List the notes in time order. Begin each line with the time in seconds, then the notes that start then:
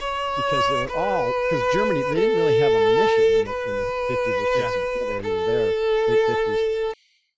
0.00 C#5
0.88 B4
2.15 A4
3.45 B4
5.23 A4